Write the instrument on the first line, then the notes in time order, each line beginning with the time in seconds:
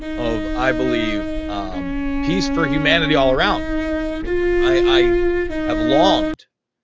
viola
0.00 D#4
1.72 C#4
3.38 D#4
4.26 F4
5.49 D#4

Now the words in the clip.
of, I believe, um, peace for humanity all around. I, I have longed